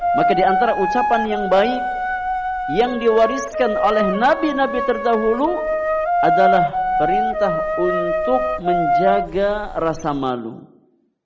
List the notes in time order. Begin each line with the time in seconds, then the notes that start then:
0.00 F5
0.32 F#5
0.63 G#5
1.27 F#5
2.85 C#5
3.51 D#5
4.13 C#5
5.43 D#5
6.05 F5
6.71 F#5
7.32 D#5
8.63 F5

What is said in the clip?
Maka di antara ucapan yang baik yang diwariskan oleh nabi-nabi terdahulu adalah perintah untuk menjaga rasa malu.